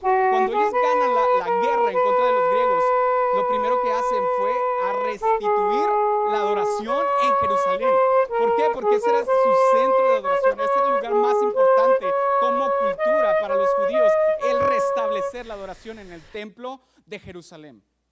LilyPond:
\new Staff \with { instrumentName = "saxophone" } { \time 4/4 \tempo 4 = 125 fis'4 gis'8 b'4. ais'4 | b'1~ | b'2~ b'8. a'8 gis'8.~ | gis'2~ gis'16 cis''4.~ cis''16~ |
cis''16 c''4 ais'4 gis'8 ais'8 c''8.~ | c''4~ c''16 cis''8 c''16 cis''4 gis'4 | c''4 cis''2 dis''4 | cis''4 dis''4 cis''2 | }